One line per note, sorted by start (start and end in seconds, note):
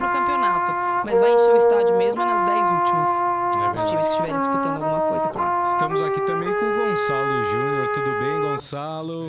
0.00 1.06 F4
1.09 2.15 A#3
2.15 3.75 F4
3.75 4.28 D#4
4.28 4.80 C#4
4.80 5.33 D#4
5.37 5.90 F4
5.90 6.43 G4
6.44 8.59 G#4